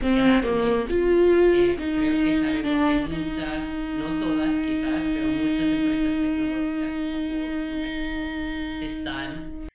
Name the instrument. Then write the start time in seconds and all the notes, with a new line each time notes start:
viola
0.02 C4
0.43 A#3
0.89 F4
1.78 D#4
2.63 D4
3.11 D#4